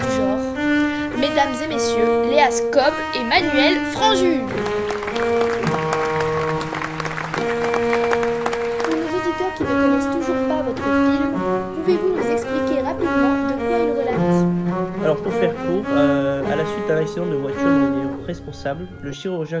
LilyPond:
\new Staff \with { instrumentName = "double bass" } { \time 4/4 \tempo 4 = 106 c'4 d'4 dis'4 ais4~ | ais4 dis'4 d'4 c'4 | gis4 ais4 dis2~ | dis4 ais2. |
dis'4 cis'4 c'4 cis'4 | fis4 gis8 ais8 c'4 cis'4 | ais4 f4 fis8 gis8 ais8 c'8 | cis'4 gis2 cis'4 | }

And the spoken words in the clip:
du genre. Mesdames et messieurs, Léa Scob et Manuel Franju. Pour nos auditeurs qui ne connaissent toujours pas votre film, pouvez-vous nous expliquer rapidement de quoi il relate? Alors pour faire court, euh, à la suite d'un accident de voiture dont il est responsable, le chirurgien